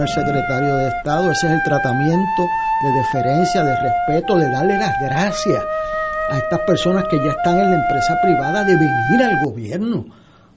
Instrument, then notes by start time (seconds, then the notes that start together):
flute
0.00 F5
1.08 G5
2.11 A5
3.13 F5
4.21 G5
5.26 D#5
7.36 F5
8.41 G5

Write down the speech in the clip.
el secretario de Estado, ese es el tratamiento de deferencia, de respeto, de darle las gracias a estas personas que ya están en la empresa privada de venir al gobierno.